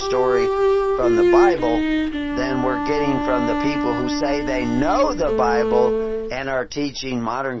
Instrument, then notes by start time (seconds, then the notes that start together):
viola
0.00 G4
1.02 F4
1.58 D#4
2.11 D4
5.25 A3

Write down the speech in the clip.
story from the Bible than we're getting from the people who say they know the Bible and are teaching modern